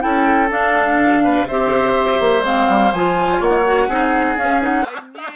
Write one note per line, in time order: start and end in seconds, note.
0.00 0.50 C#4
0.00 0.48 E4
0.00 1.23 A4
0.00 0.49 G5
0.50 1.47 D4
0.50 1.47 F5
1.23 1.47 B4
1.47 2.19 C4
1.47 2.43 G4
1.47 3.41 C5
1.47 2.44 E5
2.19 2.42 A#3
2.42 2.66 G#3
2.42 2.92 C4
2.42 2.93 F5
2.68 2.92 G3
2.92 3.40 F3
2.92 3.64 F4
2.92 3.42 G#5
3.40 3.88 A#3
3.40 3.88 C#5
3.40 4.37 F#5
3.64 3.88 F#4
3.88 4.36 C4
3.88 4.38 D#4
3.88 4.85 G#4
4.36 4.84 C#4
4.36 4.61 C#4
4.36 4.62 F5
4.61 4.85 D#4
4.61 4.85 F#5